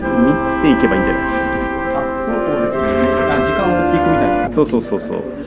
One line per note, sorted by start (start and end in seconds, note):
0.00 1.82 C3
0.00 2.24 E4
0.00 2.69 G4
0.00 2.26 C5
1.82 3.62 C4
2.27 2.71 F4
2.27 2.70 D5
2.70 3.59 G4
2.70 4.02 C5
2.70 3.60 E5
3.59 4.47 D4
3.59 4.47 F4
3.59 4.47 F5
4.02 4.47 B4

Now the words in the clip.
見ていけばいいんじゃないあそうですね。あ時間を追っていくみたいな感じそうそうそうそう。